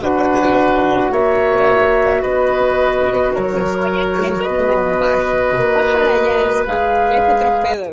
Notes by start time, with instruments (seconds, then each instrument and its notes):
0.00 bassoon D4, clarinet F#4, oboe B4, flute F#5
1.11 bassoon A#3, oboe C#5, flute E5
2.21 bassoon B3, oboe B4, flute D#5
3.34 bassoon F#3, oboe A#4, flute C#5
4.42 bassoon B3, oboe B4, flute D#5
5.56 bassoon A#3
6.65 bassoon G#3, clarinet G#4, flute F5